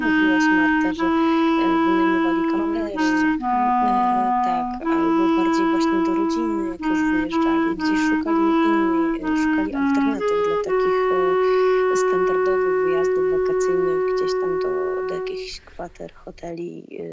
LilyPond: \new Staff \with { instrumentName = "clarinet" } { \time 4/4 \tempo 4 = 124 dis'2 e'2~ | e'2 dis'4 b4~ | b2 e'2~ | e'2 dis'4 e'4 |
dis'4 e'2 dis'4 | cis'4 gis'4 fis'2~ | fis'1~ | fis'1 | }